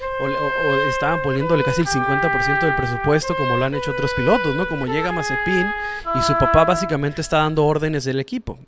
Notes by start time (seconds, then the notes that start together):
0.00 C5
1.39 B4
1.84 G4
3.22 C5
3.71 B4
4.87 A4
5.08 G#4
6.04 E4